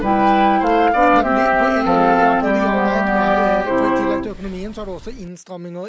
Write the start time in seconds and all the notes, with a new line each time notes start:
0.00 G3 E4 B4 G5
0.59 A3 C5 F5
0.93 B3 D4 D5
1.21 C4 G4 E5
1.84 F3 A4 F5
2.41 G3 G4 D5
2.72 B3 C5
2.90 A3
3.03 B3 D5
3.64 C3 E4 C5